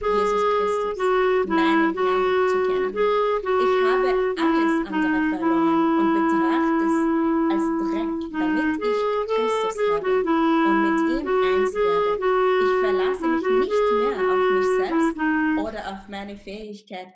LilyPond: \new Staff \with { instrumentName = "clarinet" } { \time 4/4 \tempo 4 = 123 gis'2 fis'4 e'4 | fis'2 gis'4 fis'4~ | fis'4 e'4 dis'4 e'4~ | e'1~ |
e'4 dis'4 gis'4 a'4 | gis'8 fis'8 e'2 fis'4 | gis'4 fis'2 e'8 fis'8 | gis'4 fis'4. e'8 dis'4 | }